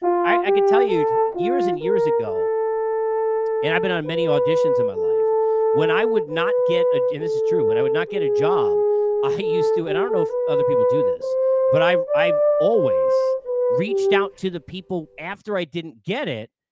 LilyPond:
\new Staff \with { instrumentName = "horn" } { \time 4/4 \tempo 4 = 134 f'4 g'4 a'4 f'4 | ais'4 a'2.~ | a'4 b'2 a'4~ | a'2 b'2 |
a'2 gis'2~ | gis'4 a'4 g'8 a'8 b'4~ | b'4 c''2 d''4~ | d''8 c''4. b'4 g'4 | }